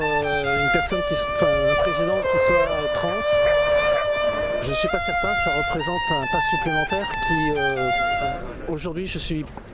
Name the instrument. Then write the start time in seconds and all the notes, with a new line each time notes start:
violin
0.00 A5
0.23 G5
0.43 F5
0.89 D5
2.22 C5
2.66 D5
4.68 D#5
4.89 F5
5.79 A#5
6.22 A5
6.65 G5
6.89 A5
7.00 A#5
7.10 A5
7.55 G5
7.76 F5